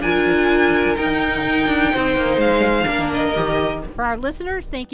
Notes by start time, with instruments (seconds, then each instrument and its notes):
0.00 cello D4, viola F4, violin A#4 G#5
0.96 viola D#4, cello D#4, violin G5
1.67 cello D4
1.92 cello C4, violin C5
2.16 cello A#3
2.37 cello G#3, violin F5
2.85 cello A#3, viola D4, violin A#4
3.13 violin D#5
3.35 cello D#3, viola G4